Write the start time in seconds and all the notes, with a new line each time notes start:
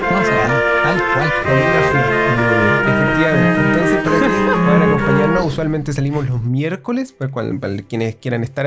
0.00 A3 F4 C5 F5
0.26 D#5
0.47 A#3 A#4 D5
0.95 F4 A4 C5
1.19 B4 D5
1.43 C4 G4 C5 D#5
1.67 A#3
1.91 A3 F4 F5
2.11 D#5
2.35 A#3 A#4 D5
2.61 G#3
2.82 G3 D#4 D#5
3.11 D#3
3.31 F3 G#4
3.55 G3 A#4
3.80 D#3 G4
4.05 G#3 G#4 C5
4.29 G3
4.51 F3 G#3 C#5
4.97 G3 A#3 A#4